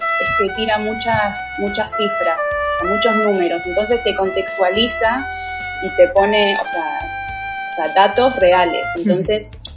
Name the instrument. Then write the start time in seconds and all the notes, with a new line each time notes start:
trumpet
0.00 E5
0.47 F#5
1.91 E5
2.36 D5
2.84 E5
3.27 F#5
4.23 E5
5.17 F#5
6.16 A5
6.64 G5
8.51 F5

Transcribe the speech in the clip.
es que tira muchas muchas cifras, o sea, muchos números, entonces te contextualiza y te pone, o sea, o sea datos reales. Entonces